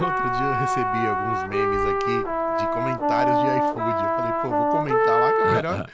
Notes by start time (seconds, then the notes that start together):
0.00 F#4
1.51 G4
2.25 E4
2.99 D4
3.77 E4
4.49 D4
4.89 A4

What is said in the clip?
outro dia eu recebi alguns memes aqui de comentários de iFood. Eu falei, pô, vou comentar lá que é o melhor.